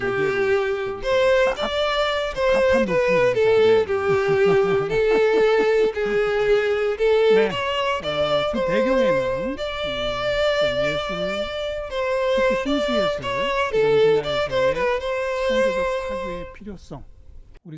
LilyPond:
\new Staff \with { instrumentName = "violin" } { \time 4/4 \tempo 4 = 116 g'2 c''4 d''4~ | d''8 c''4 b'4 a'4 g'8~ | g'4. a'2 gis'8~ | gis'4. a'4 cis''4 d''8~ |
d''8 c''2 d''4.~ | d''2. c''4~ | c''8 d''4 cis''4 a'4 d''8 | c''8 b'8 c''2. | }